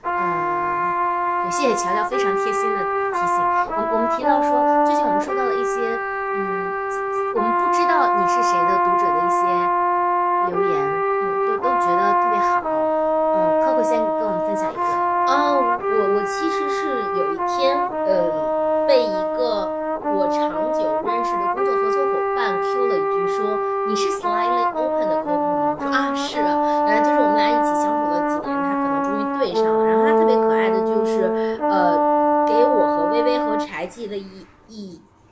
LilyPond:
\new Staff \with { instrumentName = "trombone" } { \time 4/4 \tempo 4 = 57 f'2 g'4 f'8 e'8 | d'4 g'2 f'4~ | f'2 g'4 f'4 | dis'2 f'4 g'4~ |
g'8 f'8 dis'2 d'8 dis'8 | f'8 g'2~ g'8 f'8 dis'8 | d'8 cis'8 d'2 cis'4 | a2 d'2 | }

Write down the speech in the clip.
嗯、对，谢谢乔乔非常贴心的提醒。我们我们提到说，最近我们收到了一些，嗯，我们不知道你是谁的读者的一些留言，嗯，都都觉得特别好。嗯，Coco 先跟我们分享一个，啊，我我其实是有一天，嗯，被一个 我长久认识的工作合作伙伴 Q 了一句说：“你是 slightly open 的 Coco 吗？”我说：“啊，是啊。”然后就是我们俩一起相处了几年，他可能终于对上了。然后他特别可爱的就是，呃，给我和微微和柴寄了一一。